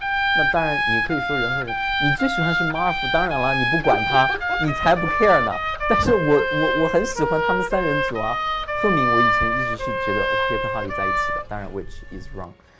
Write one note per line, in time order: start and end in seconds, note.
0.00 0.55 G5
0.55 1.09 G#5
1.09 1.64 F5
1.67 2.18 G5
2.18 2.73 F5
2.74 3.29 G5
3.29 3.83 G#5
3.83 4.38 G5
4.40 4.67 F5
4.67 4.94 D#5
4.95 5.50 D5
5.50 5.78 D#5
5.79 6.05 D5
6.05 7.15 C5
7.15 7.70 A#4
7.70 8.11 C5
8.14 8.67 D#5
8.67 9.77 D5
9.79 10.88 C5
10.88 11.43 D5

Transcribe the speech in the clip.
那当然，你可以说人和人，你最喜欢是马尔福，当然了，你不管他，你才不 care 呢。但是我我我很喜欢他们三人组啊。赫敏，我以前一直是觉得哇要跟哈利在一起的，当然 which is wrong，